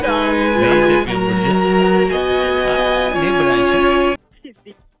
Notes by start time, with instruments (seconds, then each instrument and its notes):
0.00 cello G#3, viola D#4, violin B4 G#5
0.54 viola F4
1.06 cello F#3, viola F#4, violin A#4 A#5
2.09 cello B3, violin D#5 G#5
3.11 cello C#4, viola F4, violin C#5